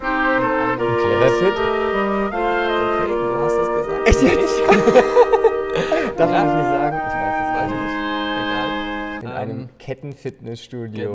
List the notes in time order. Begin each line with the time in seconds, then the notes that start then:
0.00 C4 D#4 G4 C5
0.41 A4
0.77 A#3 F4 A#4 D5
1.54 A3 G4 D#5
1.92 G3
2.30 A3 F4 C5 F5
2.68 D#5
3.07 A#3 A#4 D5
3.82 D#3 G4 D#5
6.15 D4 F4 F5
6.90 D#4 G5
7.67 G#3 C5 G#5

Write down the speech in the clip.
in einem Im Cleverfit? Okay, du hast es gesagt. Echt ich. Darf Ja. man das nicht sagen? Ich weiß es gar Weiß nicht. nicht. Egal. In Ähm, einem Kettenfitnessstudio.